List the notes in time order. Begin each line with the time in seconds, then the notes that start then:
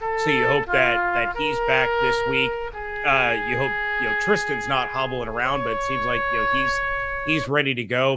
0.00 A4
0.66 F4
1.34 A#4
2.73 G#4
5.44 C#5